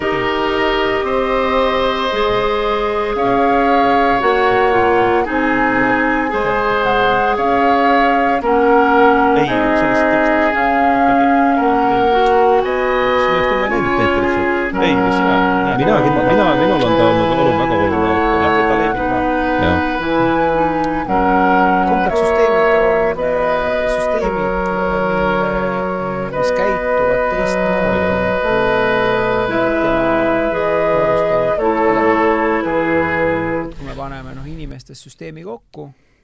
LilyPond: <<
  \new Staff \with { instrumentName = "flute" } { \time 4/4 \tempo 4 = 57 dis''2. f''4 | fis''4 gis''4. fis''8 f''4 | fis''4 dis''4 f''4 fis''4 | gis''2 fis''2 |
gis''4 fis''2 gis''4 | fis''4 e''4 dis''4 cis''4~ | cis''4 dis''2. | e''4 dis''4 cis''4 b'4 | }
  \new Staff \with { instrumentName = "oboe" } { \time 4/4 ais'4 c''2 cis''4~ | cis''4 gis'4 c''4 cis''4 | ais'4 gis'2 ais'4 | dis''4 cis''8 gis'8 ais'4 b'4~ |
b'4 cis''4 b'2 | ais'8. b'16 cis''4 b'4 ais'4~ | ais'4 b'2.~ | b'2 a'4 gis'4 | }
  \new Staff \with { instrumentName = "clarinet" } { \time 4/4 g'2 gis'2 | fis'8 f'8 dis'4 gis'2 | cis'4 dis'4 cis'4. fis'8~ | fis'4 f'4 cis'4 dis'4 |
e'2 dis'4 e'8 dis'8 | cis'4 fis'2.~ | fis'1 | e'4 gis'4 e'2 | }
  \new Staff \with { instrumentName = "bassoon" } { \time 4/4 dis'4 c'4 gis4 cis'4 | ais4 c'4 gis4 cis'4 | ais4 c'4 cis'4 ais4 | b4 cis'4 fis4 b4 |
e4 a4 b4 e4 | fis4 ais4 b4 fis4~ | fis4 b4 fis4 a4 | gis4 e4 a4 e4 | }
>>